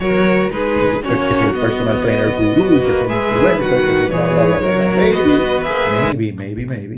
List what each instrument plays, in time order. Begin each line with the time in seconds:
0.00 cello F#3, viola F#4, violin A#4 C#5
0.50 cello G#3, viola D#4, violin G#4 B4
1.02 cello A#3, viola C#4, violin F#4 C#5
1.52 viola B3, cello B3, violin D#5
2.56 viola F#4, violin B4
2.81 cello A#3
3.05 cello G#3, viola G#4, violin E5
3.60 cello D#3, viola F#4, violin F#5
4.09 cello E3, viola G#4, violin C#5
4.60 cello F#3, viola F#4, violin A#4
5.12 cello B3, violin B4 D#5
5.62 cello A#3, viola G#4, violin E5
5.91 cello G#3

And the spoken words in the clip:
pues, que si el personal trainer gurú, que si el influencer, que si bla, bla, bla, bla, bla. Maybe, maybe, maybe, maybe.